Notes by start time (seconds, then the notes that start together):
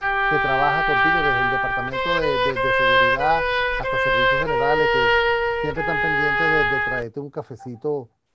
0.01 G4
1.91 C5
2.21 B4
2.55 C5
3.19 B4
3.83 C5
4.46 A#4
5.76 G#4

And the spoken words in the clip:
que trabaja contigo, desde el departamento de, de, seguridad hasta servicios generales, que siempre están pendientes de, traerte un cafecito